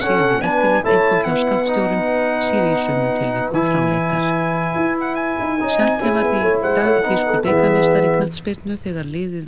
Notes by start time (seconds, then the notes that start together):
0.00 C#4 A4 F#5
0.41 B3 D4 B4 G#5
0.83 A3 E4 C#5 A5
1.24 B3 B4 F#5
1.66 D#4
3.50 E3 E4 G#5
4.75 E4
5.00 F#5
5.15 G#5
5.39 D#4
5.59 C#4 D#4 D#5
5.78 C4
5.99 C#4 E4 G#4
6.22 B3
6.41 A3 C#5
6.61 G#3 C5 F#5
6.81 A3 C#5
7.02 B3 D#4 B4
7.26 A4
7.44 E3 B3 G#4 E5